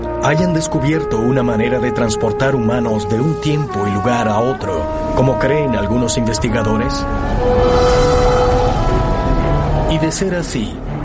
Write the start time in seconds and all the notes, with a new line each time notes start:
0.00 D#4
0.91 G#4
3.68 F#4
4.62 D#4
6.47 C#4
7.36 B3
8.74 E4
9.68 D#4